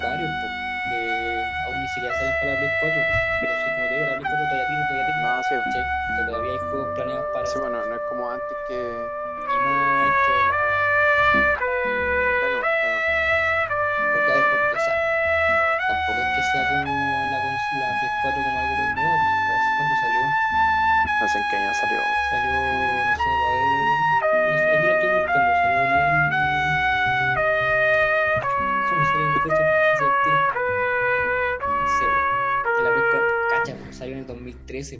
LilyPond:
\new Staff \with { instrumentName = "trumpet" } { \time 4/4 \tempo 4 = 57 fis''2 e''2 | fis''2 d''2~ | d''4 cis''4 d''4 b'4 | e''4 d''4 e''4 fis''4 |
gis''2 a''2 | gis''2 ais''4 dis''4 | f''4 fis''4 dis''4 cis''4 | dis''8 cis''8 b'4 cis''4 ais'4 | }